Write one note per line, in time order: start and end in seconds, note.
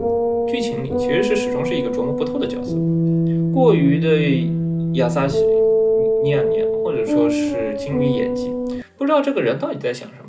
0.00 0.88 A#3
0.90 2.66 B3
2.66 5.30 E3
5.30 7.06 A3
7.06 7.47 D4
7.47 7.91 C#4
7.92 8.80 B3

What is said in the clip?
剧情里其实是始终是一个琢磨不透的角色，过于的亚萨西念念，或者说是精于演技，不知道这个人到底在想什么。